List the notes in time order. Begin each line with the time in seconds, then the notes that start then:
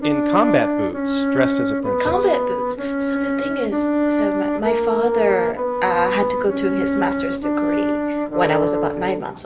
0.00 D4
0.92 C#4
1.83 B3
2.77 C#4
3.70 D4
4.62 A#3
5.55 B3
6.47 C#4
7.41 D4
8.30 D3